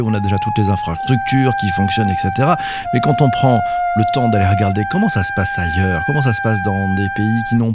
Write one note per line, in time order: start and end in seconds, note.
0.00 0.93 G#5
0.93 2.83 G5
2.83 4.72 F5
4.72 7.58 G5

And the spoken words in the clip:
On a déjà toutes les infrastructures qui fonctionnent, etc. Mais quand on prend le temps d'aller regarder comment ça se passe ailleurs, comment ça se passe dans des pays qui n'ont